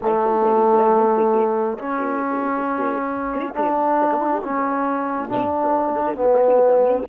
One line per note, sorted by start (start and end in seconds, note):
0.01 1.78 A3
1.78 3.53 C#4
3.53 4.42 D4
4.43 5.28 C#4
5.28 6.14 D4
6.14 7.03 B3